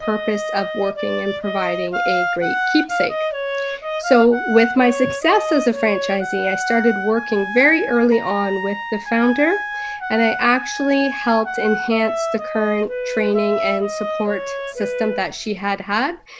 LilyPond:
\new Staff \with { instrumentName = "clarinet" } { \time 4/4 \tempo 4 = 126 dis''2 d''4 dis''4 | f''4 fis''4 f''8 dis''8 cis''4 | dis''8 f''8 fis''4 cis''4 dis''4 | cis''4 fis''2 gis''4~ |
gis''4 ais''2 gis''4~ | gis''4 fis''4 gis''2 | fis''4 e''4 dis''4 b'4 | e''4 dis''4 cis''4 b'4 | }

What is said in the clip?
purpose of working and providing a great keepsake. So, with my success as a franchisee, I started working very early on with the founder, and I actually helped enhance the current training and support system that she had had